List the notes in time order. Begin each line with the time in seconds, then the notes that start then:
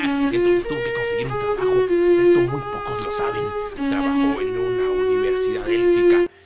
0.00 C#4
0.30 F4
0.64 A#4
1.29 G#4
1.57 F#4
1.88 F4
2.47 G#4
3.77 C#4
4.36 F#4
5.66 F4